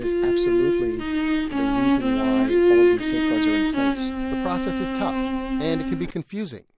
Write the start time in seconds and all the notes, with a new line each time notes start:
0.02 F4
0.99 D#4
1.51 C#4
2.00 C4
2.48 F4
2.99 D#4
3.73 C#4
3.94 C4